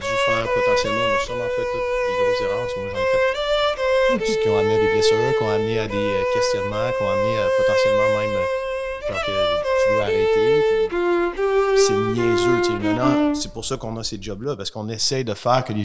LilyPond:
\new Staff \with { instrumentName = "violin" } { \time 4/4 \tempo 4 = 143 cis''4 b'4 cis''4 b'4~ | b'2. c''4 | d''4 c''4 a'2~ | a'2 b'2 |
c''1~ | c''4. d''16 e''16 d''4 c''4 | a'2 f'4 g'4~ | g'4 f'4. dis'8 d'4 | }